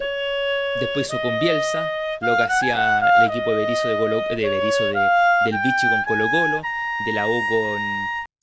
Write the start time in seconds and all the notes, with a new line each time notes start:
0.00 C#5
1.09 D#5
2.21 F5
2.48 F#5
2.61 G#5
2.75 F#5
3.01 F5
3.27 D#5
4.42 C#5
4.94 F5
5.50 G5
6.05 G#5
6.62 A#5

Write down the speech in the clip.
después hizo con Bielsa, lo que hacía el equipo de Berizzo de, de, del Vichy con Colo Colo, de la U con